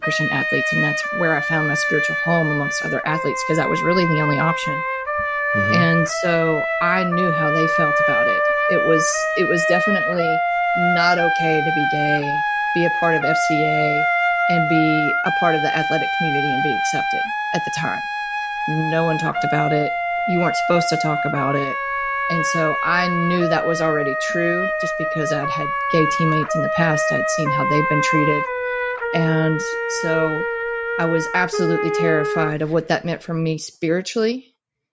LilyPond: \new Staff \with { instrumentName = "trumpet" } { \time 4/4 \tempo 4 = 59 dis''4 d''2 c''4~ | c''4 d''4 e''4 d''4~ | d''4 dis''4 f''4 g''4 | gis''4 f''2 g''4~ |
g''4 gis''2 f''4~ | f''4 cis''2 dis''4~ | dis''4 cis''4 dis''4 c''4 | b'8 ais'2~ ais'8 gis'4 | }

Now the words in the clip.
Christian Athletes and that's where I found my spiritual home amongst other athletes because that was really the only option. Mm-hmm. And so I knew how they felt about it. It was it was definitely not okay to be gay, be a part of FCA, and be a part of the athletic community and be accepted at the time. No one talked about it. You weren't supposed to talk about it. And so I knew that was already true just because I'd had gay teammates in the past. I'd seen how they've been treated. And so I was absolutely terrified of what that meant for me spiritually